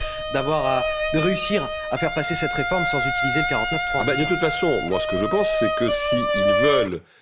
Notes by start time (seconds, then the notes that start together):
0.00 D#5
1.95 F5
4.91 D#5
5.87 D5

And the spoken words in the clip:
d'avoir de réussir à faire passer cette réforme sans utiliser le 49-3. Ah ben, de toute façon, moi ce que je pense, c'est que s'ils veulent